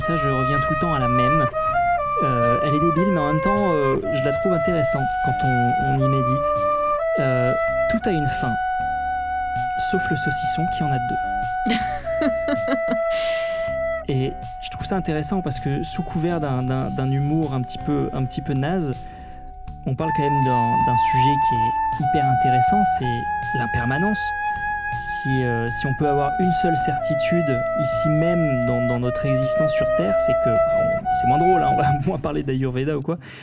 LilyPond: \new Staff \with { instrumentName = "flute" } { \time 4/4 \tempo 4 = 60 dis''4 d''8 dis''16 f''16 d''4 c''4 | e''4 fis''4 d''4 e''4 | fis''1 | e''2 fis''2~ |
fis''1 | a''2 fis''4 gis''4~ | gis''2 fis''4 e''4~ | e''4 dis''4 e''4 fis''4 | }